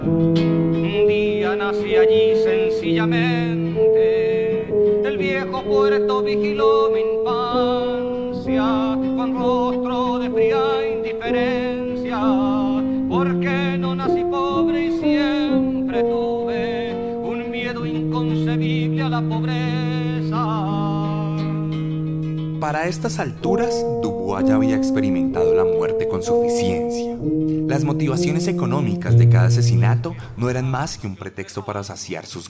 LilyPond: \new Staff \with { instrumentName = "tuba" } { \time 4/4 \tempo 4 = 64 e4 gis4 a4 e4 | a4 gis8 fis8 gis4 a4 | b4 c'4 b4 a4 | b4 c'4 f4 f'8 e'8 |
d'8 c'8 ais2 dis4~ | dis1~ | dis4 ais4 c'4 a4 | ais4 dis4 f4 ais,4 | }